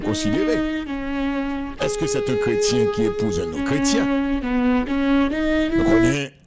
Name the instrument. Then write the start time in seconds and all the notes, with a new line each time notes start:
viola
0.02 D#4
0.86 C#4
1.78 G#4
3.55 C#4
4.42 B3
4.87 C#4
5.30 D#4
5.70 E4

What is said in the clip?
considérer. Est-ce que c'est un chrétien qui épouse un non-chrétien? Nous connaissons